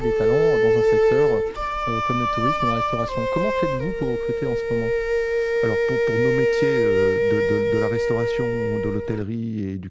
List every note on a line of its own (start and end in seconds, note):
0.00 1.54 A4
1.55 3.08 D5
3.08 3.80 C5
3.80 9.18 A#4